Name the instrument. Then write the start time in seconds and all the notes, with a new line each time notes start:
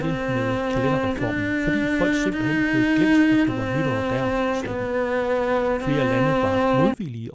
cello
0.00 C4
1.18 D4
2.32 D#4
3.47 C4
4.66 B3
5.80 C4